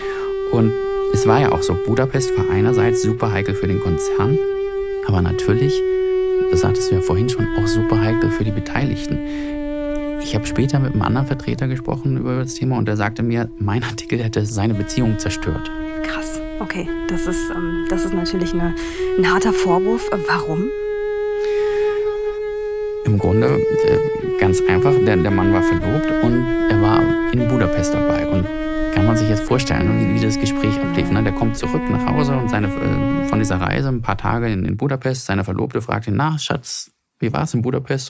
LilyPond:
\new Staff \with { instrumentName = "viola" } { \time 4/4 \tempo 4 = 57 g'2 fis'4 g'4~ | g'4 fis'2 e'4 | d'2. e'4~ | e'2 dis'2 |
e'2 fis'4 gis'4~ | gis'2 a'4 fis'4 | e'8 dis'8 e'4 d'4 dis'4 | cis'2 b4 cis'4 | }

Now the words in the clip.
Und es war ja auch so, Budapest war einerseits super heikel für den Konzern, aber natürlich, das sagtest du ja vorhin schon, auch super heikel für die Beteiligten. Ich habe später mit einem anderen Vertreter gesprochen über das Thema und der sagte mir, mein Artikel hätte seine Beziehung zerstört. Krass, okay, das ist, ähm, das ist natürlich eine, ein harter Vorwurf. Warum? Im Grunde äh, ganz einfach, der, der Mann war verlobt und er war in Budapest dabei. Und kann man sich jetzt vorstellen, mhm. wie, wie das Gespräch ablief. Ne? Der kommt zurück nach Hause und seine äh, von dieser Reise, ein paar Tage in, in Budapest, seine Verlobte fragt ihn, na, Schatz, wie war es in Budapest?